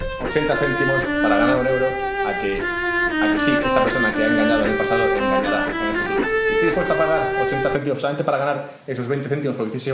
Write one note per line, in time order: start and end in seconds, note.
0.00 0.24 C5
0.28 0.52 A#4
0.52 1.03 F4
1.05 1.56 D4
1.56 2.60 G4
2.61 3.11 F4
3.11 3.36 D#4
3.36 3.62 D4
3.62 3.88 C4
3.90 4.13 F4
4.13 4.65 D4
4.67 5.18 G4
5.18 5.44 C4
5.45 5.70 D4
5.71 5.94 E4
5.94 6.06 F4
6.06 6.19 G4
6.23 6.73 A4
6.73 7.76 G4